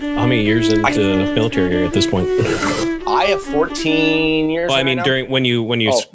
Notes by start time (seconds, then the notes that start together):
0.00 D4
0.45 E4
0.86 D4
1.51 C#4
1.71 D4
1.91 E4
2.17 F#4
2.46 E4
2.59 D4
2.78 E4
3.01 F#4
3.21 G4
3.45 C#4
3.69 D4
3.77 E4
3.86 D4